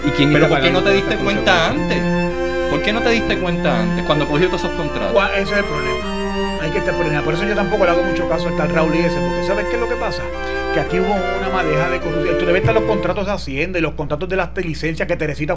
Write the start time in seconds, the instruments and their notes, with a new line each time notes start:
0.00 cello D4, viola F4, violin B4 F5
0.35 violin A4
0.59 cello E4, viola E4, violin G4 G5
1.14 cello A3, violin C5
1.74 cello F3, viola F4, violin A5
2.30 cello C4, violin G5
2.87 cello C3, viola E4
3.45 cello F3, viola F4, violin A5
4.02 cello F4
4.31 cello E4
4.59 cello D4, violin D5
4.87 cello C4
5.16 cello A#3, viola G4, violin G5
5.44 cello A3, violin D#5 C6
5.70 viola F#4
6.01 cello G3, viola G4, violin A#5
6.34 violin D5
6.58 cello D4, violin A5
6.64 viola F4
6.87 cello C4
7.15 cello A#3, violin G5
7.72 cello C4, viola E4, violin C5
8.29 cello F3, viola F4, violin A5
9.45 cello F4
10.29 cello E4, viola G4, violin G5
10.87 cello A3, viola A4, violin F5
11.14 cello B3, viola G4, violin D5
11.41 cello C4, violin C5 E5
12.00 cello D4, viola F4, violin A4 D5
12.60 cello A3, viola E4, violin C5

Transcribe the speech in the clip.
¿Y quién Pero ¿por qué no te diste cuenta antes? ¿Por qué no te diste cuenta antes cuando cogió todos esos contratos? Ese es el problema. Hay que estar preñado. Por eso yo tampoco le hago mucho caso al tal Raúl y ese, porque ¿sabes qué es lo que pasa? Que aquí hubo una madeja de corrupción. Esto debe estar los contratos de Hacienda y los contratos de las licencias que Teresita